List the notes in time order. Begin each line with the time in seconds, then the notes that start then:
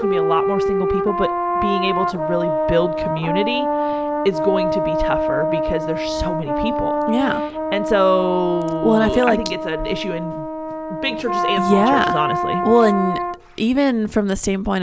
0.00 G4
1.06 F4
2.14 D#4
3.25 D4
4.30 D#4
6.44 D4
7.51 D#4
11.25 F4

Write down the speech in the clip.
going to be a lot more single people, but being able to really build community is going to be tougher because there's so many people. Yeah. And so Well, and I feel like- I think it's an issue in big churches and small Yeah. churches, honestly. Well, and even from the standpoint